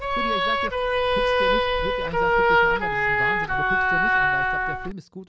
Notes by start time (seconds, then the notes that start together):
0.00 C#5
0.71 B4
2.12 A#4
2.79 G#4
3.48 F#4